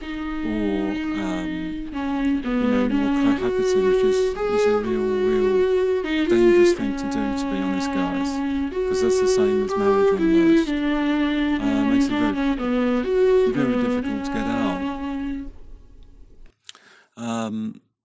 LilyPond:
\new Staff \with { instrumentName = "viola" } { \time 4/4 \tempo 4 = 124 dis'1 | cis'4 b4 cis'4 fis'4~ | fis'4 gis'4 fis'2~ | fis'8 dis'8 f'4 cis'2~ |
cis'2 fis'2 | g'4 e'4 d'2 | cis'4 d'8 cis'8 b4 fis'4 | b4 cis'2. | }